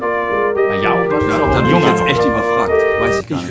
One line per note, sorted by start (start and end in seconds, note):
0.00 0.27 A#3
0.00 0.54 F4
0.00 1.61 A#4
0.00 0.54 D5
0.30 0.55 G#3
0.54 0.82 G3
0.54 1.61 G4
0.54 0.81 D#5
0.81 1.08 F3
0.81 1.08 D5
1.08 1.60 D#3
1.08 2.17 C5
1.60 2.12 F3
1.60 2.69 F4
1.60 2.15 A4
2.12 2.66 A#3
2.12 3.21 A#4
2.12 2.67 D5
2.67 2.95 A3
2.67 3.21 G4
2.67 3.21 D#5
2.98 3.21 G3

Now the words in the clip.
Weil Jau war ist Da, doch auch da ein bin ich jetzt noch, echt oder? überfragt. Weiß ich gar nicht.